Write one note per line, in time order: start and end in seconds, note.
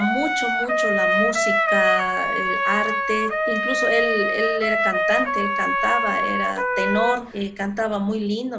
0.00 0.65 F#5
0.68 1.33 D#5
1.34 1.67 E5
1.67 1.98 D#5
1.98 3.29 C#5
3.29 4.60 D#5
4.61 4.92 E5
4.92 5.25 D#5
5.25 6.55 C#5
6.56 7.22 B4